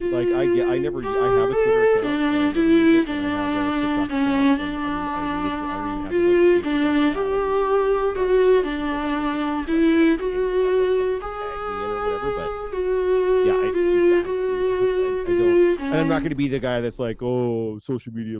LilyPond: \new Staff \with { instrumentName = "viola" } { \time 4/4 \tempo 4 = 118 f'2 g'4 a'4 | d'4 e'4 d'2 | cis'4 d'2. | f'4 d'4 g'2 |
fis'4 d'2 e'4 | fis'2 gis'2~ | gis'4 fis'2 f'4 | fis'2 f'4 cis'4 | }